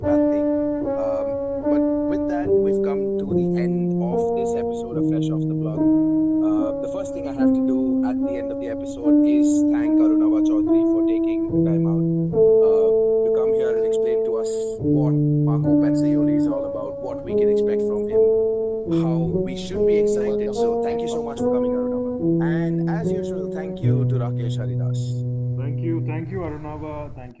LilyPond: \new Staff \with { instrumentName = "tuba" } { \time 4/4 \tempo 4 = 73 d'4 cis'4 d'4 g4 | f4 ais4 dis4 dis'4 | cis'4 c'4 cis'4 d'4 | dis'4 e'4 e4 a4~ |
a2 d4 d'4 | cis'4 gis4 a4 e8 fis8 | gis4 ais4 b4 e4 | fis4 b,2. | }